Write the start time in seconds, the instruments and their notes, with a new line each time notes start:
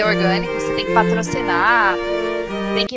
0.00 cello F3, viola F4, violin A#4 D5
0.43 cello D#3, viola G4, violin C5
0.84 cello F3, viola F4, violin A4
1.08 viola D#4
1.24 cello A#2, viola D4, violin F4 A#4
1.65 cello A#3, viola F4, violin A#4 D5
2.06 cello A3
2.47 cello G3, viola G4, violin D#5